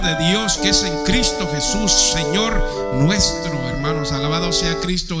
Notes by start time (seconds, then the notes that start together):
0.00 C#4 E4 E5 G5
0.55 D4 A4 F#5
1.10 C#4
1.66 B3 B4
2.19 A3
2.71 G3 E5
3.26 E3
3.82 A3 C#4 A4
4.35 G4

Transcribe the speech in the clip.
de Dios que es en Cristo Jesús, Señor nuestro, hermanos. Alabado sea Cristo